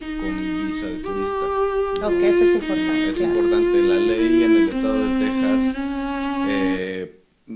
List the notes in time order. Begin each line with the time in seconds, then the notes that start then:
0.01 D#4
1.04 G4
2.07 F4
2.61 D#4
3.14 F4
4.17 E4
4.70 C4
5.74 C#4